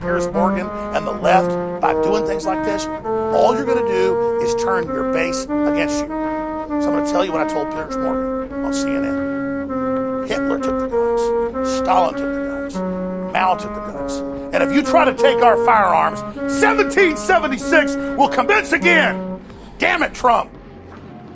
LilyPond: \new Staff \with { instrumentName = "bassoon" } { \time 4/4 \tempo 4 = 99 f8 g8 gis4 f4 dis4 | dis'4 a4 ais2 | c'4 d'4 dis'4 d'4 | dis'4 c'4 cis'2 |
c'4 cis'8 c'8 ais4 c'4 | cis'4 fis4 gis4 cis4 | cis'8 c'8 ais4 gis4 cis'4 | gis4 cis'4 cis4 fis4 | }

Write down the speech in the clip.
Piers Morgan and the left by doing things like this? All you're going to do is turn your base against you. So I'm going to tell you what I told Piers Morgan on CNN. Hitler took the guns. Stalin took the guns. Mao took the guns. And if you try to take our firearms, 1776 will commence again. Damn it, Trump.